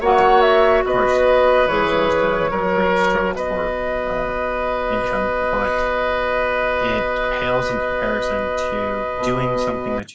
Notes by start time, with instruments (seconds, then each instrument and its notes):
0.00 bassoon A#3, clarinet F#4, oboe C#5, flute F#5
0.41 flute E5
0.85 bassoon B3, oboe B4, flute D#5
1.67 bassoon E3, clarinet G#4, flute C#5
2.50 bassoon F#3, clarinet F#4, oboe A#4
3.34 bassoon B3, oboe B4, flute D#5
9.17 bassoon B2